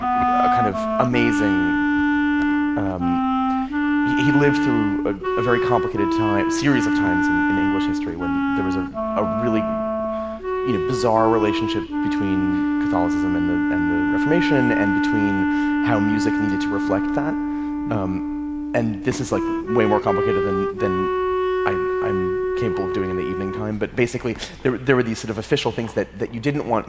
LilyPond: \new Staff \with { instrumentName = "clarinet" } { \time 4/4 \tempo 4 = 81 b4 a8 d'2~ d'8 | c'4 d'2 fis'4 | e'4 d'2 cis'4 | a2 fis'4 e'4 |
d'1~ | d'1~ | d'2 e'8 fis'8 g'4 | fis'1 | }